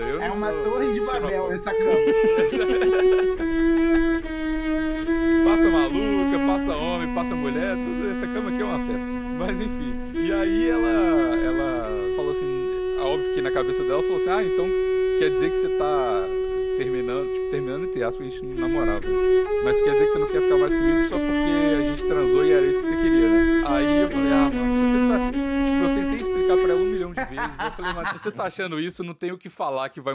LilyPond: \new Staff \with { instrumentName = "viola" } { \time 4/4 \tempo 4 = 71 gis'2 a'4 fis'4 | e'4 dis'4 e'4 cis'4 | b1 | e'2 fis'2~ |
fis'1~ | fis'2 e'8 fis'8 gis'4 | fis'8 e'8 d'4 fis'4 e'4 | d'8 cis'8 b4 cis'4 fis'4 | }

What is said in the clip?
Eu é não uma sou torre de Babel xenofóbico. essa cama. Passa maluca, passa homem, passa mulher, tudo essa cama aqui é uma festa. Mas enfim. E aí ela ela falou assim, óbvio que na cabeça dela falou assim: "Ah, então quer dizer que você tá terminando, tipo, terminando entre aspas, a gente não namorava, né? Mas quer dizer que você não quer ficar mais comigo só porque a gente transou e era isso que você queria, né? Aí eu falei: "Ah, mano, se você tá e, Tipo, eu tentei explicar pra ela um milhão de vezes. Eu falei, mas se você tá achando isso, não tem o que falar que vai